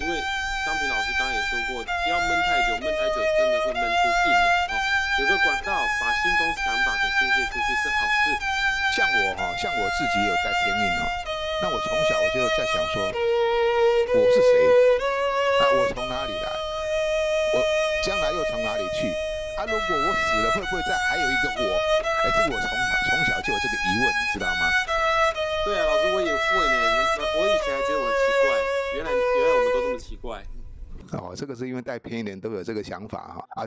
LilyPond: \new Staff \with { instrumentName = "violin" } { \time 4/4 \tempo 4 = 64 g''2 f''4 dis''4 | f''4 g''4 gis''4 g''4 | gis''4 g''4 f''2 | dis''2 ais'4 b'4 |
cis''4 dis''2.~ | dis''4 e''4 fis''4 dis''8 e''8 | fis''4 gis''4 fis''8 e''8 dis''4 | e''4 dis''8 cis''4. b'4 | }